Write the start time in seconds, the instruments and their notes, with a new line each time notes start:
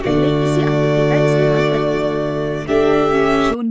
0.00 tuba D3, viola A3, violin F#4 D5
2.66 tuba A3, viola D4, violin G4 E5
3.11 viola C#4